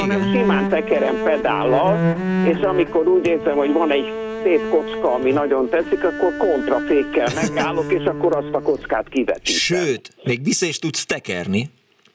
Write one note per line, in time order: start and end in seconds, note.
0.00 0.71 G3
0.71 1.44 A3
1.47 1.83 D3
1.83 2.16 E3
2.16 2.53 F#3
2.56 2.86 D3
2.86 5.79 A3
5.83 7.28 D4
7.28 8.75 D3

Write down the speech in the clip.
hanem simán tekerem pedállal, és amikor úgy érzem, hogy van egy szép kocka, ami nagyon tetszik, akkor kontrafékkel megállok, és akkor azt a kockát kivetítem. Sőt, még vissza is tudsz tekerni.